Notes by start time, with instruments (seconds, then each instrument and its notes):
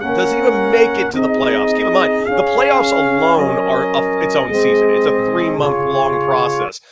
0.00 tuba A#3, trombone C#4, horn A#4, trumpet F#5
1.12 tuba C4, trombone D#4, horn G#4, trumpet D#5
2.24 trombone C#4, tuba C#4, trumpet F5
3.36 tuba F#3, horn A#4, trumpet D#5
4.46 tuba G#3, trombone C4, horn G#4
5.57 tuba C#3, trombone F4, trumpet C#5